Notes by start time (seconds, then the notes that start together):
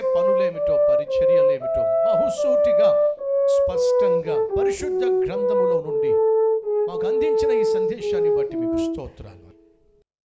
0.00 C5
0.53 D5
1.06 C5
1.60 E5
2.37 D5
3.17 C#5
3.71 B4
4.24 A4
4.49 G4
4.79 F#4
5.30 B4
5.84 A4
6.63 G#4
6.91 A4
7.99 G#4
8.49 E4